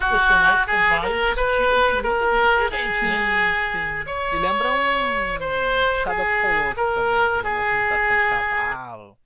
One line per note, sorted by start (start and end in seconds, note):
0.00 0.66 F#4
0.66 1.00 G#4
1.01 1.35 A#4
1.36 2.03 B4
2.03 2.70 A#4
2.70 4.05 G#4
4.06 5.39 C#5
5.39 6.07 C5
6.07 6.74 G#4
6.76 7.43 A#4
7.43 8.76 G#4